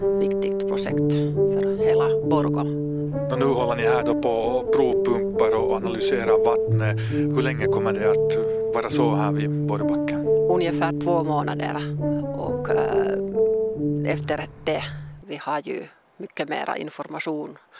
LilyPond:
\new Staff \with { instrumentName = "tuba" } { \time 4/4 \tempo 4 = 135 g2 d4 g4 | a4 d2 cis'8 b8 | cis'8 a8 d'8 cis'8 b8 a8 g4 | a8 g8 fis8 g8 a4 a,4 |
d4 g4 a2 | d2 d'4 a4 | d2. d'8 cis'8 | b8 a8 g4 a4 d4 | }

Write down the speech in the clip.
viktigt projekt för hela Borgå. Och nu håller ni här då på och provpumpar och analyserar vattnet. Hur länge kommer det att vara så här vid Borgbacken? Ungefär två månader och eh, efter det vi har ju mycket mera information